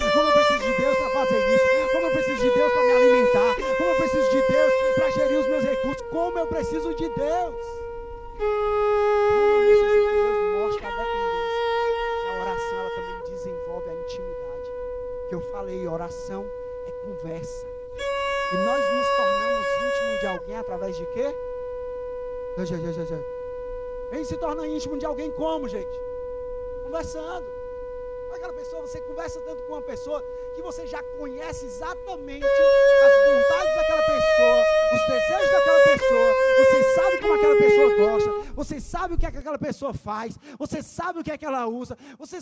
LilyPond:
\new Staff \with { instrumentName = "violin" } { \time 4/4 \tempo 4 = 50 d''8 c''4. b'4 c''4~ | c''4 ais'2 gis'4~ | gis'4 ais'2 b'4~ | b'2. cis''4~ |
cis''4 b'2.~ | b'1~ | b'2. cis''4 | dis''4. cis''8 c''4 gis'4 | }